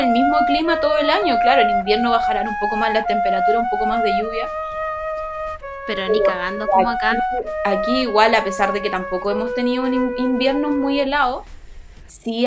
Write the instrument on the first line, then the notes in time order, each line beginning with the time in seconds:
flute
0.00 F5
0.63 D#5
1.21 F5
1.84 F#5
2.43 G#5
3.04 F5
3.62 F#5
3.91 F5
4.21 D#5
5.61 C#5
6.79 F#5
7.43 D#5
8.05 C#5
9.28 B4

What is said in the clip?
el mismo clima todo el año. Claro, en invierno bajarán un poco más la temperatura, un poco más de lluvia. Pero ni cagando como acá. Aquí igual, a pesar de que tampoco hemos tenido un in- inviernos muy helados, sí